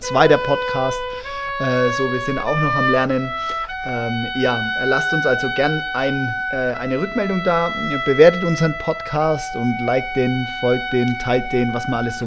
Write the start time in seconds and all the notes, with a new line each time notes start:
0.02 B4
1.24 C#5
2.45 D5
3.08 E5
3.68 F#5
6.73 E5
9.20 F#5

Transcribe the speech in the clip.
zweiter Podcast, äh, so wir sind auch noch am Lernen. Ähm, ja, lasst uns also gern ein, äh, eine Rückmeldung da, bewertet unseren Podcast und liked den, folgt den, teilt den, was man alles so